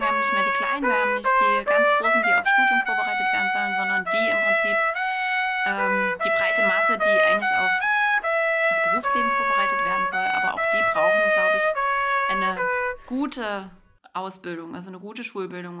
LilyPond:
\new Staff \with { instrumentName = "trumpet" } { \time 4/4 \tempo 4 = 148 cis''2 b'4 c''4 | d''4 e''8 f''8 g''4 fis''4~ | fis''2 e''2~ | e''16 fis''2 b'4 e''8.~ |
e''4~ e''16 dis''4 fis''4 gis''8.~ | gis''16 e''2 cis''4.~ cis''16~ | cis''4 fis''4 e''4 dis''4~ | dis''4 cis''2 b'4 | }